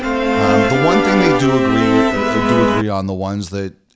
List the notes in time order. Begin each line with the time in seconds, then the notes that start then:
0.00 A3 C4 C5 F5
0.71 B3 D4 G4
1.41 C4 E5
1.79 A4
2.12 G#3 B3 B4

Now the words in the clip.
Um, the one thing they do agree with, uh, do agree on the ones that